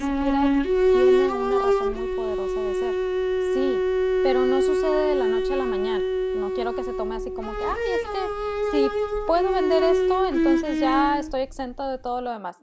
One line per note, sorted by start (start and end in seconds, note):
0.00 0.64 C#4
0.64 1.28 F#4
1.28 1.93 G4
1.95 7.42 F#4
7.42 7.74 G#4
7.76 8.05 A#4
8.05 9.34 G#4
9.35 10.32 F#4
10.33 10.64 E4
10.64 11.28 D#4